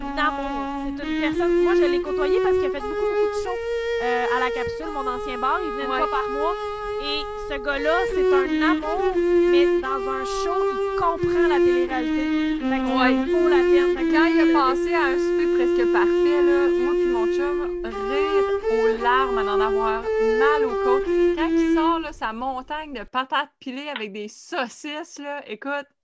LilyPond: \new Staff \with { instrumentName = "viola" } { \time 4/4 \tempo 4 = 87 cis'4. dis'8 f'4 fis'4 | gis'4 ais'2 gis'4~ | gis'2.~ gis'16 ais'8 fis'16~ | fis'16 dis'8 gis'16 fis'16 f'4 g'4.~ g'16~ |
g'16 f'4 dis'4 c'4 f'8.~ | f'16 e'4 f'2~ f'8.~ | f'2 g'4 a'8 g'8~ | g'4 a'4 g'8 f'8 e'4 | }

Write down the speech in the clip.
amour. C'est une personne. Moi, je l'ai côtoyé parce qu'il a fait beaucoup, beaucoup de shows euh, à la capsule, mon ancien bar. Il venait une Ouais. fois par mois. Et ce gars-là, c'est un amour, mais dans un show, il comprend la télé-réalité. Fait que Ouais. ça vaut la peine. Fait que moi, Quand il a passé à un souper presque parfait, là, moi puis mon chum, rire aux larmes, à en avoir mal aux côtes. Quand il sort là, sa montagne de patates pilées avec des saucisses, là, écoute,